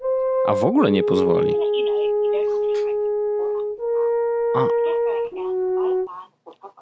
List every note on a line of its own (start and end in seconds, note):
0.00 0.75 C5
0.75 3.78 G#4
3.78 5.30 A#4
5.32 6.07 F#4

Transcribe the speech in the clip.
A w ogóle nie pozwoli. A.